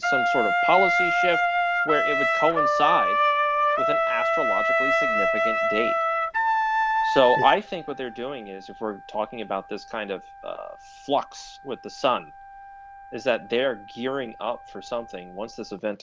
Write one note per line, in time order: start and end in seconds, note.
0.02 1.88 F5
1.88 2.51 E5
2.55 3.77 D5
3.77 6.29 E5
6.33 7.60 A5
7.60 15.79 G5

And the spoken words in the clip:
some sort of policy shift where it would coincide with an astrologically significant date. So Yeah. I think what they're doing is, if we're talking about this kind of uh, flux with the sun, is that they're gearing up for something. Once this event